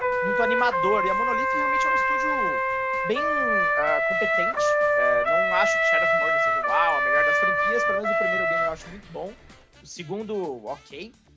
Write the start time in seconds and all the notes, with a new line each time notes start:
0.00 B4
0.71 C5
3.15 D5
3.83 E5
4.55 D5
5.25 E5
6.62 D5
8.03 E5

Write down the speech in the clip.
muito animador. E a Monolith realmente é um estúdio bem uh, competente. Uh, não acho que Shadow of Mordor seja uau, a melhor das franquias. Pelo menos o primeiro game eu acho muito bom. O segundo, ok.